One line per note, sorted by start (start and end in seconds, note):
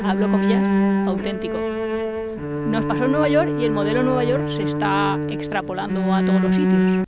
0.00 1.18 G3
1.20 2.37 A3
2.37 5.88 D3
5.88 7.04 F#3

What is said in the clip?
hablo comillas, auténtico. Nos pasó en Nueva York y el modelo Nueva York se está extrapolando a todos los sitios.